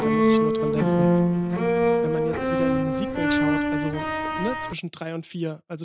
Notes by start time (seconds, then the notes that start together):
0.00 A3
0.79 F3
1.56 A#3
2.36 C4
3.14 D4
3.93 D#4